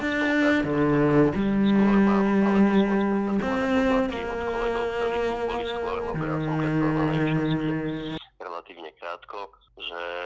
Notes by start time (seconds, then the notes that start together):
0.00 D4
0.64 D3
1.35 G3
3.42 C4
4.09 A#3
6.13 D#3